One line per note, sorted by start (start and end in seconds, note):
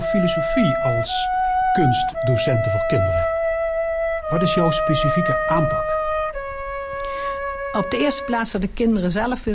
0.00 1.05 E5
1.06 2.11 F#5
2.13 4.22 E5
4.22 6.32 D#5
6.33 8.43 C#5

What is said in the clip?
filosofie als kunstdocenten voor kinderen? Wat is jouw specifieke aanpak? Op de eerste plaats dat de kinderen zelf wil